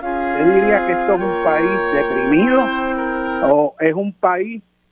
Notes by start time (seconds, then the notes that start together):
0.00 C#4 F4 G#4 F5
0.60 C4
1.16 A#3 C#5 G5
2.36 C4 E4 C5
2.97 A#4